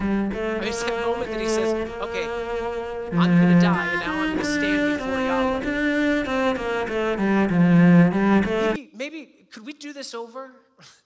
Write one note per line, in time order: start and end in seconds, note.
0.00 0.30 G3
0.33 0.62 A3
0.62 1.25 A#3
1.26 1.86 A3
1.86 3.11 A#3
3.11 3.73 F3
3.73 4.04 F4
4.04 4.35 D#4
4.41 4.99 D4
4.99 5.61 C4
5.64 6.25 D4
6.25 6.56 C4
6.56 6.87 A#3
6.88 7.18 A3
7.18 7.49 G3
7.49 8.12 F3
8.12 8.43 G3
8.45 8.76 A3